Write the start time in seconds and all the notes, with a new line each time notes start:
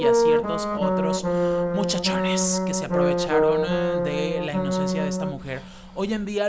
0.00 A#3
0.42 G#3
0.79 F#3
1.22 F3
2.04 F#3
2.89 F3
3.28 D#3
3.67 F3
4.52 F#3